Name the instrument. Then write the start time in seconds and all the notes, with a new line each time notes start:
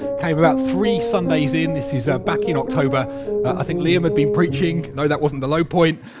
tuba
0.00 C#4
0.41 C4
0.82 A#3
1.24 C4
1.63 C#4
2.07 F#3
2.24 G#3
2.44 A#3
2.67 C4
2.86 C#4
3.25 G#3
3.47 F#3
3.68 F3
3.85 C#3
4.06 G#3
4.48 C#3